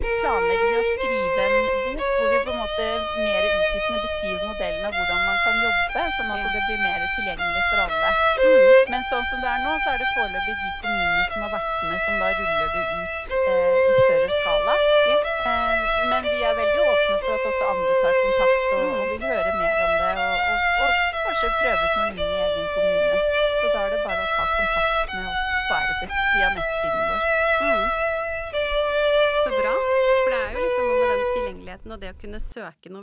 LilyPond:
\new Staff \with { instrumentName = "violin" } { \time 4/4 \tempo 4 = 61 ais'4 c''4 cis''8 dis''4.~ | dis''4 f''4 g''4. f''8 | e''8 c''8 g''2 f''8 e''8~ | e''4. c''4 d''4 e''8~ |
e''8 d''4 c''2 e''8~ | e''8 f''4 e''4 d''4.~ | d''8 e''4 fis''4 g''8 e''4~ | e''4 d''4 c''4 b'4 | }